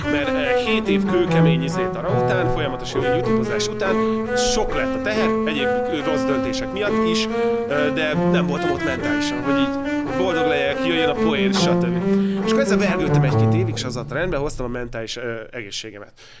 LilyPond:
\new Staff \with { instrumentName = "double bass" } { \time 4/4 \tempo 4 = 140 d'8 c'8 b8 a8 g8 fis8 e4 | fis4 b,2 b8 a8 | gis4 a4 b4 c'4 | a4 b4 c'2 |
a4 ais4 c'4 f4 | f'8 e'8 d'4 cis'4 d'8 c'8 | b4 c'8 b8 a8 g8 f4 | g4 a8 g8 fis8 d8 a,4 | }